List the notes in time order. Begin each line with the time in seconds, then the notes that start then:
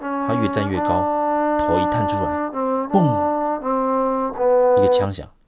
0.00 C#4
0.75 D4
2.52 C4
2.88 D4
3.60 C4
4.37 B3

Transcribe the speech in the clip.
他越站越高，头一探出来，嘣！一个枪响，